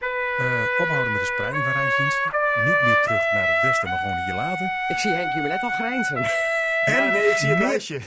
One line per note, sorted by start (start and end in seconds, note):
0.01 1.52 B4
1.52 2.29 C#5
2.32 3.07 D5
3.07 3.84 E5
3.85 6.15 F#5
6.15 7.69 E5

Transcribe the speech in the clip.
Eh, ophouden met de spreiding van rijksdiensten. Niet meer terug naar het westen, maar gewoon hier laten. Ik zie Henk Jumelet al grijnzen. Ja, nee, ik zie het meer, lijstje.